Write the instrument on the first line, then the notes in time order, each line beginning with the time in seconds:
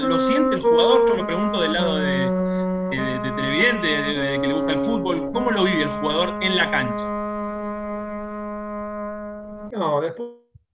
bassoon
0.00 C4
0.61 A#3
1.16 G#3
1.76 F#3
2.96 G#3
4.13 C#3
5.32 G#3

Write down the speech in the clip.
¿Lo siente el jugador? Yo lo pregunto del lado de, televidente, de, que le gusta el fútbol. ¿Cómo lo vive el jugador en la cancha? No, después